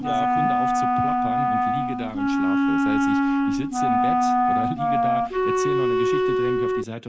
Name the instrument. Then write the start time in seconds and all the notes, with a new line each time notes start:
clarinet
0.00 B3
2.13 C#4
3.70 B3
4.75 A#3
5.30 F#4